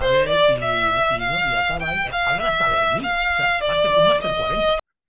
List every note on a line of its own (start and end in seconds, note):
0.00 0.26 C5
0.26 0.56 D5
0.61 1.19 E5
1.19 1.79 F5
1.79 2.09 G5
2.12 2.39 F5
2.39 2.99 E5
3.02 3.60 F5
3.60 4.20 D5
4.21 4.79 D#5